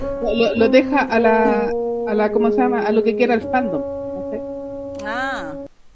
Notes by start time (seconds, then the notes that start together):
0.00 C#4
0.57 C4
1.13 A#3
2.26 G#3
3.40 C#4